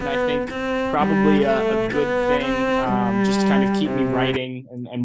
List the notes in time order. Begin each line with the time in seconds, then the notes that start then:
0.00 B3
0.49 C4
0.99 G3
1.42 A3
1.92 B3
2.41 C4
2.88 G3
3.85 C3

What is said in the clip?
And I think probably a, a good thing um, just to kind of keep me writing and, and